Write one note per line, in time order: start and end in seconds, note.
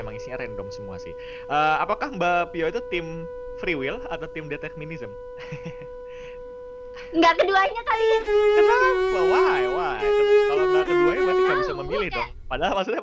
0.00 7.92 B4
7.92 8.21 A4
8.26 8.80 G#4
8.80 9.98 F#4
9.99 10.56 G#4
10.56 10.86 F#4
10.87 11.15 F4
11.15 11.74 F#4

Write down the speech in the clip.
emang isinya random semua sih. Uh, apakah Mbak Pio itu tim free will atau tim determinism? Enggak keduanya kali. Kenapa? Why? Why? Kalau nggak keduanya berarti nggak bisa memilih kayak... dong. Padahal maksudnya